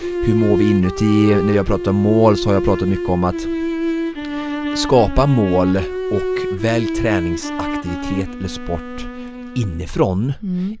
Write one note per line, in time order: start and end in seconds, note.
0.00 0.82 F4
0.83 1.65 G4
1.67 3.31 F4
3.31 4.13 E4
4.14 4.92 D4
4.92 5.74 C#4
5.75 6.57 F#4
6.58 7.40 E4
7.42 7.83 D4
7.83 8.24 C#4
8.25 9.88 B3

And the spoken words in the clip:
hur mår vi inuti när jag pratar mål så har jag pratat mycket om att skapa mål och välj träningsaktivitet eller sport inifrån mm.